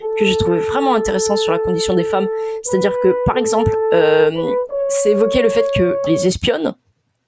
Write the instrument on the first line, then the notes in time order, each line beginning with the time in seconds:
horn
0.00 A4
2.65 B4
3.32 A4
4.34 B4
4.69 C#5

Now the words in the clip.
que j'ai trouvé vraiment intéressants sur la condition des femmes, c'est-à-dire que par exemple, c'est évoqué le fait que les espionnes